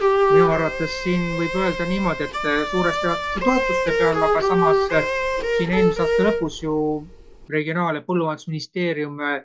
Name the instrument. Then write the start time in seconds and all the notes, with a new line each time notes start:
viola
0.00 G4
0.51 C5
2.33 D5
3.40 C5
3.87 A#4
4.13 G#4
4.40 G4
4.89 C5
5.42 A#4
5.72 A4
5.96 A#4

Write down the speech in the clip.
minu arvates siin võib öelda niimoodi, et suuresti elatakse toetuste peal, aga samas siin eelmise aasta lõpus ju Regionaal- ja Põllumajandusministeerium